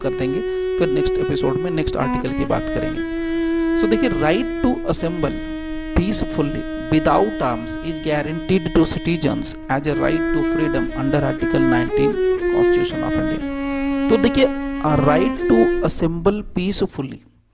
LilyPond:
\new Staff \with { instrumentName = "viola" } { \time 4/4 \tempo 4 = 121 fis'1 | b8 cis'8 dis'4 e'2~ | e'2 dis'2~ | dis'1~ |
dis'1 | e'2 dis'4 e'4 | gis'8 fis'8 f'4 dis'4 cis'4~ | cis'2 c'4 f'4 | }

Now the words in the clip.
कर देंगे, फिर नेक्स्ट एपिसोड में नेक्स्ट आर्टिकल की बात करेंगे। सो देखिए right to assemble peacefully without arms is guaranteed to citizens as a right to freedom under article 19 constitution of India तो देखिए राइट टू असेंबल पीसफुली